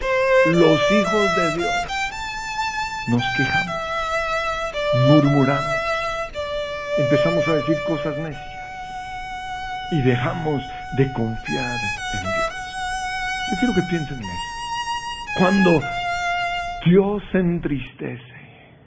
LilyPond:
\new Staff \with { instrumentName = "violin" } { \time 4/4 \tempo 4 = 114 c''4 d''4 e''4 f''8 g''8 | a''2 g''4 e''4~ | e''4 d''4 e''2 | d''2.~ d''8. fis''16~ |
fis''1~ | fis''4.~ fis''16 gis''4 fis''8 e''8 fis''16~ | fis''2. ais''4~ | ais''4 gis''4 f''2 | }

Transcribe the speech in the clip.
los hijos de Dios, nos quejamos, murmuramos, empezamos a decir cosas necias y dejamos de confiar en Dios. Yo quiero que piensen en eso. Cuando Dios se entristece,